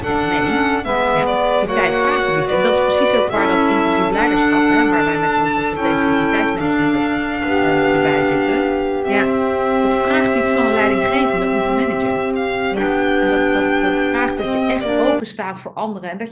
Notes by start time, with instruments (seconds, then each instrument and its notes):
0.00 clarinet D4, double bass D4, saxophone A4, violin F#5
0.41 clarinet C#4
0.84 double bass G#3, clarinet B3, saxophone B4, violin E5
1.26 violin D5
1.65 double bass A#3, clarinet F#4, saxophone C#5, violin F#5
2.45 double bass B3, saxophone B4, violin D5
3.29 double bass C#4, clarinet E4, saxophone A4, violin E5
4.13 clarinet D4, double bass D4, violin F#5
4.92 violin A5
5.75 double bass C#4, clarinet E4, violin G5
6.57 clarinet D4, double bass D4, violin F5
7.43 double bass B3, saxophone G4
9.04 clarinet C4, double bass C4, violin E5
12.35 violin F5
12.76 double bass B3, clarinet D4, violin G5
14.37 double bass C4, clarinet C4, violin D#5
14.80 double bass A#3, clarinet D4, violin D5